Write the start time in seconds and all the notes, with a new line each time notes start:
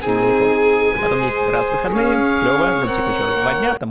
0.00 C4 D#4 G#4 G#5
0.96 G#3 G#4 C5
1.91 C#4 C#5 F5
2.81 C4 A#4 F#5
3.33 A#3